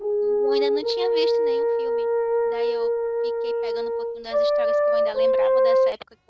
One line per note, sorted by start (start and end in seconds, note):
0.00 0.82 G#4
0.82 4.30 A#4
4.30 5.13 D5
5.14 5.92 C5